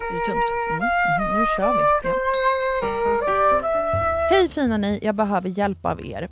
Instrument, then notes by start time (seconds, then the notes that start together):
flute
0.00 A#4
0.80 F5
1.18 D#5
1.61 D5
2.03 C5
2.81 A#4
3.21 D5
3.61 E5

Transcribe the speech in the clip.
Är det tungt? Mm. Nu kör vi. Ja. Hej fina ni, jag behöver hjälp av er.